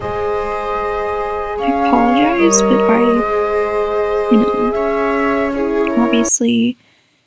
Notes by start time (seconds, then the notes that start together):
0.00 G#3 G#4 C5 D#5
1.57 C#4 C#5 F5
2.36 G3 A#4 D#5
3.14 G#3 G#4 C5
4.71 C#4 C#5 E5
5.53 E4 G#4 C#5
5.90 A#4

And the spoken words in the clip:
I apologize, but I, you know, obviously,